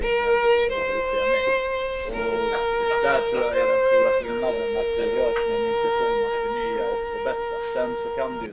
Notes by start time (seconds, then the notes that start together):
0.02 A#4
0.69 C5
2.13 A#4
3.53 C5
4.23 A#4